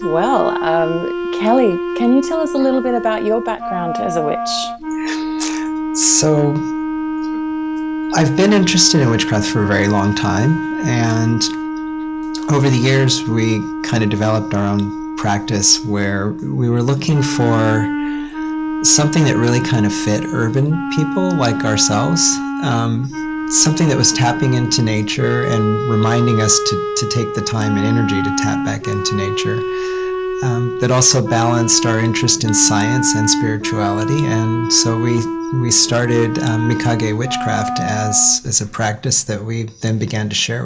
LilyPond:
\new Staff \with { instrumentName = "clarinet" } { \time 4/4 \tempo 4 = 50 f'2. ais4 | dis'1~ | dis'1~ | dis'2~ dis'16 d'4 dis'8.~ |
dis'4~ dis'16 cis'2 dis'8.~ | dis'4 gis'2 cis'4 | fis'2 e'4 d'4 | e'2 dis'4 b4 | }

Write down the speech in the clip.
Well, um, Kelly, can you tell us a little bit about your background as a witch? So I've been interested in witchcraft for a very long time. And over the years, we kind of developed our own practice where we were looking for something that really kind of fit urban people like ourselves. Um, something that was tapping into nature and reminding us to, to take the time and energy to tap back into nature. Um, that also balanced our interest in science and spirituality. And so we we started um, Mikage witchcraft as as a practice that we then began to share